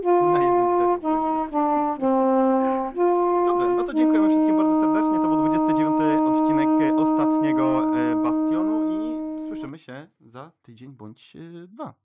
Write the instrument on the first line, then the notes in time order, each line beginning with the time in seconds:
saxophone
0.00 F4
0.99 D#4
1.48 D4
1.96 C4
2.92 F4
3.88 D#4